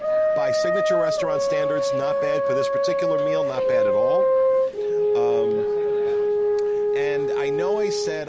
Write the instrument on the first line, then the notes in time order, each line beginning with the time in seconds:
horn
0.00 D#5
1.18 C#5
3.54 C5
4.73 G#4